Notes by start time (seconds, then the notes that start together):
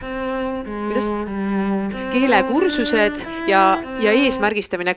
0.01 C4
0.65 G#3
1.26 G3
1.92 C4
2.55 D4
3.24 E4
3.83 C4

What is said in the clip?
kuidas? Keelekursused ja, ja eesmärgistamine